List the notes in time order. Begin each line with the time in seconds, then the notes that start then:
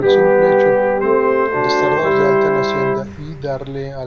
0.00 G3 B3 G4
1.00 A3 C4 C5
1.50 D4 F#4
2.02 G3 E4 G4